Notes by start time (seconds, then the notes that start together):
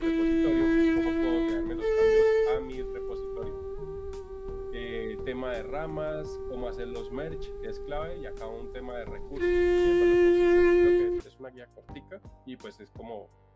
0.02 E4
1.80 A4
2.69 G4
9.40 F4